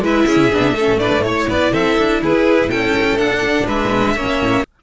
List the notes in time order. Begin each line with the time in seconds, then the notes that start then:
0.00 G#3 E4 B4 E5
0.25 C#4 G#4
0.51 B3 D4
0.72 A3 A4
0.79 C#4
0.98 D4 B4 D5
1.23 E4 C#5
1.48 B3 B4 D5
1.71 C4 A4 E5
1.98 D4
2.22 E4 G#4 B4
2.69 C#4 A4 G5
3.17 D4 F#5
3.65 G#3 B4 E5
4.15 A#3 C#4 C#5